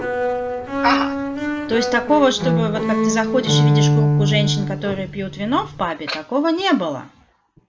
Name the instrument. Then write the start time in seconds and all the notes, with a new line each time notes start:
double bass
0.00 B3
0.67 C#4
1.35 D4
1.72 B3
2.07 G#3
2.40 E3
2.78 A3
3.47 D3